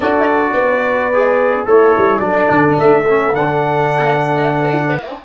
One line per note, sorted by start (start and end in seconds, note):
0.00 0.53 D4
0.00 1.13 F#4
0.00 0.53 A4
0.00 1.66 D5
0.53 1.64 B3
0.53 1.67 B4
1.13 1.66 G#4
1.66 1.94 A3
1.66 2.23 E4
1.66 2.20 A4
1.66 2.19 C#5
1.97 2.19 G3
2.19 2.47 F#3
2.19 3.03 D4
2.19 4.99 A4
2.19 2.74 D5
2.50 2.78 D3
2.78 3.33 A3
2.78 3.34 E5
3.08 3.33 C#4
3.33 4.99 D3
3.33 4.99 D4
3.33 4.99 F#5